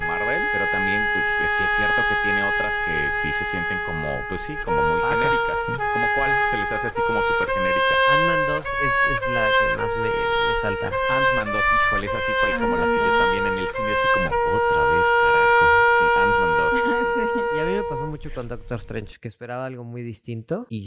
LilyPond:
\new Staff \with { instrumentName = "oboe" } { \time 4/4 \tempo 4 = 106 gis'1~ | gis'1~ | gis'16 ais'2 gis'4.~ gis'16~ | gis'16 ais'4 c''2 cis''8.~ |
cis''16 c''4 ais'2 c''8.~ | c''16 d''4 c''4 ais'4.~ ais'16~ | ais'16 c''4 ais'2~ ais'8.~ | ais'1 | }